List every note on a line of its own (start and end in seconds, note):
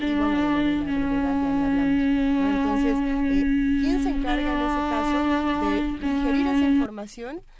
0.00 0.86 D4
0.86 4.26 C#4
4.26 5.98 D4
6.02 6.86 C#4